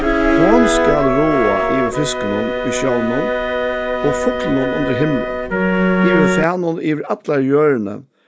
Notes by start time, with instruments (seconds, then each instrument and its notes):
0.00 cello C#4, viola E4, trumpet G#4, clarinet E5
0.50 cello B3
0.97 cello A#3, viola F#4, trumpet C#5
1.91 cello B3, trumpet B4, clarinet D#5
5.50 cello F#3, trumpet A#4, clarinet C#5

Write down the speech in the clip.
Hon skal roa iver fiskunun i sjånon og fuglunun under himle. Iver fænon iver atlar hjørne